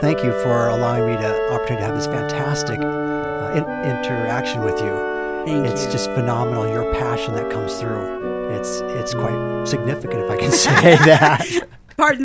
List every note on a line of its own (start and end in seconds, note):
0.00 0.91 G3
0.00 0.94 B4
0.00 0.93 D5
0.00 1.84 E5
0.93 1.84 A3
0.93 2.75 A4
0.93 1.84 C#5
1.85 2.76 D3
1.85 2.76 D5
1.85 3.64 F#5
2.75 6.39 D4
2.75 3.21 D4
2.75 3.67 A4
3.22 3.65 C#4
3.64 4.56 B3
3.64 4.58 B4
3.64 4.54 G5
4.54 5.49 A3
4.54 5.48 F#4
4.54 5.45 F#5
5.47 6.39 G3
5.47 6.38 B4
5.47 8.19 E5
6.38 7.29 A3
6.38 8.20 C#4
6.38 7.29 A4
7.29 8.20 A#3
7.29 7.77 G4
7.77 9.11 F#4
8.19 9.11 F#3
8.19 9.10 B3
8.19 10.01 D5
9.10 10.01 B2
9.10 10.02 G#3
9.10 10.02 F4
10.02 10.93 F#3
10.02 10.93 A#3
10.02 10.93 F#4
10.02 10.94 C#5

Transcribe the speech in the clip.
thank you for allowing me the opportunity to have this fantastic uh, in- interaction with you. Thank it's you. just phenomenal. Your passion that comes through. It's it's quite significant, if I can say that. Pardon